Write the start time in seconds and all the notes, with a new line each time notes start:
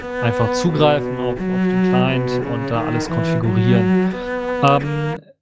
0.00 B3
0.67 B2
1.39 F#3
2.07 B2
2.43 C#3
2.73 D#3
3.08 E3
3.46 F#3
4.11 B3
4.83 A#3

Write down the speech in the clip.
einfach zugreifen auf, auf den Client und da alles konfigurieren. Ähm,